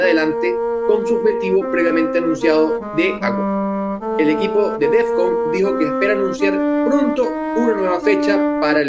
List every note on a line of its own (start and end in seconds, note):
0.01 1.59 A#3
1.59 2.39 C4
2.40 2.79 A#3
2.79 3.19 G#3
3.19 3.99 G3
3.99 4.79 A3
4.80 5.60 A#3
5.62 6.38 C4
6.38 7.18 D4
7.21 8.01 D#4
8.01 8.81 D4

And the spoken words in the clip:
adelante con su objetivo previamente anunciado de agosto. El equipo de DEFCON dijo que espera anunciar pronto una nueva fecha para el